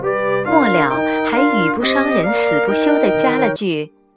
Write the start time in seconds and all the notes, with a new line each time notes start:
0.00 G3 G4 B4 D5
0.44 D4 F4 A#4 F5
0.89 D#4 G5
1.31 D4 F4 F5
1.80 C4 G4 C5 D#5
2.03 D#5
2.23 A#3 A#4 D5 F5
2.68 D#4 D#5 G5
3.14 D#3
3.35 C#5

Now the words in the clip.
末了还语不伤人死不休的加了句